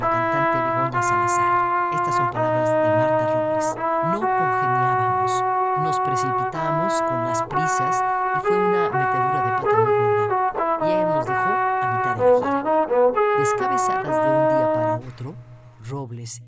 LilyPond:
\new Staff \with { instrumentName = "trombone" } { \time 4/4 \tempo 4 = 128 e'2 f'2~ | f'4 dis'2. | e'4 fis'2.~ | fis'2 e'2 |
fis'2 gis'4 fis'4~ | fis'8 gis'16 a'16 gis'4 fis'8 e'8 dis'4 | fis'2 b8 cis'8 dis'8 b8 | gis'4 fis'4 dis'2 | }